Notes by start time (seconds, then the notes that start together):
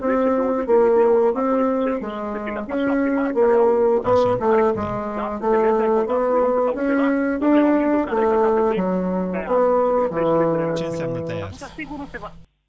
0.00 C4
0.66 A#3
1.34 C4
2.00 G#3
2.67 C#4
3.34 A#3
4.03 B3
4.39 A3
4.76 G#3
5.40 A3
6.06 B3
6.74 C#4
7.40 D4
8.10 A3
8.75 F#3
9.46 B3
10.10 E3